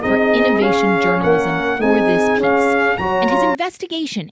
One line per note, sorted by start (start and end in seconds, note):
0.00 0.60 C4
0.00 0.61 D#4
0.00 1.19 G#4
0.00 0.61 D#5
0.60 1.20 C#4
0.60 1.79 C#4
0.60 1.20 F5
1.21 1.82 A#3
1.21 1.79 A#4
1.21 1.81 F#5
1.79 2.37 C4
1.79 2.39 D#4
1.79 2.97 G#4
1.79 2.40 G#5
2.37 2.96 C#4
2.37 2.98 C#4
2.37 2.97 F5
2.97 3.55 F#3
2.97 3.28 F#4
2.97 3.55 C#5
2.97 3.55 A#5
3.28 3.55 F4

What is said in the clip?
for Innovation Journalism for this piece and his investigation